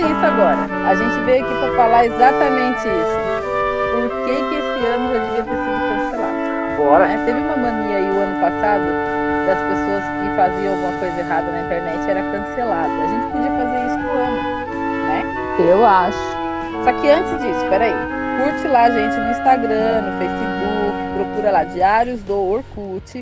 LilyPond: <<
  \new Staff \with { instrumentName = "flute" } { \time 4/4 \tempo 4 = 88 a'4 d''4 e''4 fis''4 | e''4 d''4 e''4 fis''4 | g''4 e''4 fis''2~ | fis''1~ |
fis''2~ fis''8 a''4 fis''8~ | fis''8 gis''4 a''2 gis''8~ | gis''8 fis''2 gis''4 f''8~ | f''4 fis''2. | }
  \new Staff \with { instrumentName = "oboe" } { \time 4/4 e'4 a'4 b'8 cis''8 d''4~ | d''8 cis''8 d''4 c''2 | b'4 a'2.~ | a'1~ |
a'1~ | a'8 b'4 a'4 b'4.~ | b'8 cis''4 b'8 a'8 gis'4.~ | gis'4 ais'2. | }
  \new Staff \with { instrumentName = "clarinet" } { \time 4/4 cis'4 d'4 g'4 a'4~ | a'8. g'2~ g'16 a'4 | d'4 e'4 d'2~ | d'1~ |
d'2~ d'8 e'4 d'8~ | d'4. e'4 fis'4. | e'4 dis'16 cis'16 dis'2 cis'8~ | cis'1 | }
  \new Staff \with { instrumentName = "bassoon" } { \time 4/4 g4 fis4 e4 d4 | a4 b4 c'4 b8 a8 | b4 cis'4 d'2 | d1~ |
d4. d'4 cis'4 d'8~ | d'8 b4 cis'4 dis'4 e'8~ | e'8 a4 b4 c'4 cis'8~ | cis'8 cis8 fis2. | }
>>